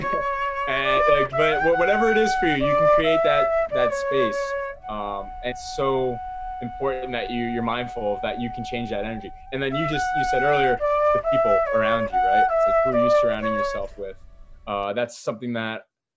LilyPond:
\new Staff \with { instrumentName = "flute" } { \time 4/4 \tempo 4 = 139 cis''2 d''4 e''8 fis''16 g''16 | fis''2 d''4 e''4~ | e''8 d''8 cis''2 fis''4~ | fis''1~ |
fis''1~ | fis''2~ fis''8 e''8 fis''4~ | fis''4 d''4 e''4 cis''4 | fis''4 e''4 d''4 cis''4 | }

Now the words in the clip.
And like but whatever it is for you you can create that that space. Um and so important that you you're mindful of that you can change that energy and then you just you said earlier the people around you right it's like who are you surrounding yourself with uh that's something that